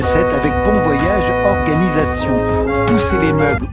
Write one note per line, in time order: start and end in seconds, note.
0.00 2.20 B3
0.00 2.18 F#4
0.00 2.19 B4
0.00 2.66 D#5
2.18 2.65 C4
2.18 2.64 D#4
2.18 3.11 G#4
2.65 3.11 C#4
2.65 3.58 C#4
2.65 2.88 F5
2.88 2.99 F#5
3.00 3.09 G#5
3.09 3.58 F#3
3.09 3.57 A#4
3.09 3.32 F#5
3.38 3.58 F5